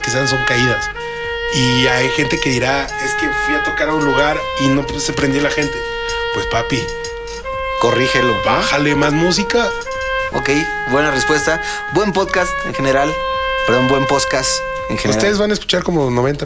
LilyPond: \new Staff \with { instrumentName = "oboe" } { \time 4/4 \tempo 4 = 125 gis'2 ais'2~ | ais'2 gis'2 | ais'4 c''4 ais'2~ | ais'2.~ ais'8 c''8~ |
c''2~ c''8 ais'8 gis'8 ais'8~ | ais'8 c''4 gis'2~ gis'8~ | gis'4. cis''4 c''4.~ | c''1 | }